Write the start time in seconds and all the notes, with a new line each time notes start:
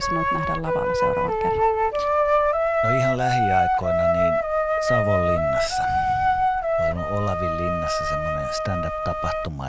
0.00 C#5
0.65 B4
1.28 A4
1.91 D5
2.52 E5
3.17 F#5
3.82 E5
4.42 D#5
5.36 E5
5.69 F#5
6.61 E5
6.95 D#5